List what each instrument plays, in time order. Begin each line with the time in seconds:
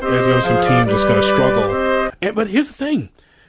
0.00 bassoon C4, clarinet G4, oboe C5, flute D#5
0.41 bassoon F3, clarinet G#4, flute F5
0.64 oboe D5
0.84 bassoon G3, clarinet G4, oboe B4, flute D5
1.67 bassoon C4, oboe C5, flute D#5